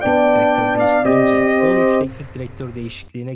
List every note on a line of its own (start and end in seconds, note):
0.00 1.02 B3
0.00 1.04 D4
0.00 1.53 D5
0.00 0.77 G5
0.79 1.04 F5
1.02 2.04 C4
1.02 2.06 G4
1.02 2.06 D#5
1.57 2.08 C5